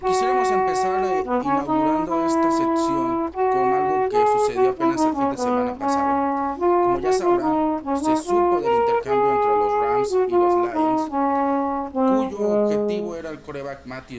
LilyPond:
\new Staff \with { instrumentName = "saxophone" } { \time 4/4 \tempo 4 = 146 fis'2. b8 cis'8 | dis'4 e'2. | fis'2 gis'4 fis'8 e'8 | dis'8 cis'8 b4 cis'2 |
f'4 fis'8 f'8 dis'4 cis'8 dis'8 | f'4 ais'4 gis'2~ | gis'8 fis'8 f'4 dis'4 cis'4~ | cis'4 c'4 gis2 | }